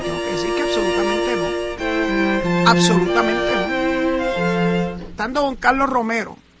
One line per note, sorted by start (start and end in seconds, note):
0.00 1.77 A#3
0.00 1.76 F4
0.00 1.78 D5
0.00 1.76 A#5
1.78 2.08 A3
1.78 2.42 E4
1.78 3.05 C5
1.78 2.41 G5
2.08 2.39 G3
2.42 3.06 F3
2.42 3.64 F4
2.42 3.07 A5
3.05 3.68 A#3
3.05 3.69 D5
3.05 4.17 G5
3.64 4.32 C4
3.64 4.28 E4
3.64 4.97 C5
4.17 4.97 F5
4.34 4.99 F3
4.34 4.98 A4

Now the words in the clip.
tengo que decir que absolutamente no. Absolutamente no. Tanto don Carlos Romero,